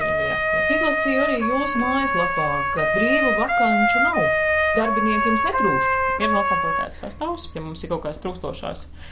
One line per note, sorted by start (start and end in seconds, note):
0.00 1.38 D#5
1.40 2.76 C#5
2.76 3.45 D#5
3.48 4.13 F5
4.13 4.82 D#5
4.83 5.52 C#5
5.52 6.19 C5
6.19 6.88 C#5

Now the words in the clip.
viņam ir jāskrien. izlasīju arī jūsu mājaslapā, ka brīvu vakanču nav. Darbinieki jums netrūkst. ir nokomplektēts sastāvs, ja mums ir kaut kādas trūkstošās,